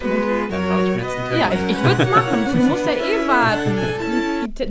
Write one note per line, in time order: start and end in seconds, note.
0.00 0.49 G#3
0.00 0.50 B3
0.00 0.26 F#4
0.00 0.49 B4
0.27 0.48 F4
0.48 0.99 F#3
0.48 1.50 F#4
0.48 0.98 A#4
0.48 1.01 C#5
1.00 1.50 B3
1.00 1.49 B4
1.00 1.50 D#5
1.49 1.75 F#3
1.49 2.00 C#4
1.49 1.73 A#4
1.49 2.99 F#5
1.73 2.00 G#3
1.73 1.98 B4
2.00 2.50 A#3
2.00 2.25 F#4
2.00 2.50 C#5
2.25 2.49 E4
2.49 2.99 B3
2.49 2.99 D4
2.49 3.26 B4
2.99 3.47 C#4
2.99 3.50 E4
2.99 3.48 E5
3.26 4.46 A4
3.47 3.97 D4
3.47 3.98 D4
3.47 3.73 F#5
3.76 3.99 G#5
3.98 4.46 C#4
3.98 4.46 E4
3.98 4.46 A5